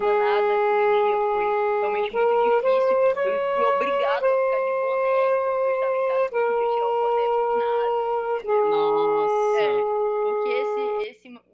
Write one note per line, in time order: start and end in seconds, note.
0.00 2.09 G#4
2.13 2.61 A#4
2.61 3.14 C5
3.14 4.19 C#5
4.20 6.30 C5
6.31 8.41 A#4
8.43 11.04 G#4